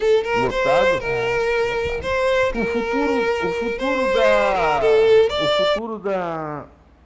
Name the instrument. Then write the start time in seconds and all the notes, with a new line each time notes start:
violin
0.00 A4
0.24 A#4
0.50 C5
1.00 A#4
2.02 C5
2.54 A#4
3.78 C5
4.55 A#4
4.80 A4
5.29 D5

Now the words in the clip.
Lotado? É, lotado. O futuro, o futuro da, o futuro da